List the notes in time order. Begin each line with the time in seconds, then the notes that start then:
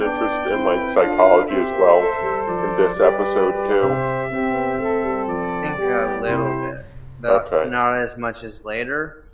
0.00 B3 D4 D5 G5
0.47 C4 E4 C5
0.74 B4
0.96 D4 F4 A4 F5
1.22 B4
1.47 C4 G4 C5 E5
1.72 A#3
1.93 A3 A4
2.21 G3
2.46 F3 D5
2.95 G3 G4 B4
3.78 C3 C5 E5
4.30 C4 G4
4.51 B3
4.78 A3 A4
5.02 G3
5.27 F3 D5
5.76 G3 B3 G4
6.26 C3 E4 C5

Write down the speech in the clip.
interest in like psychology as well in this episode too? I think a little bit, but Okay. not as much as later.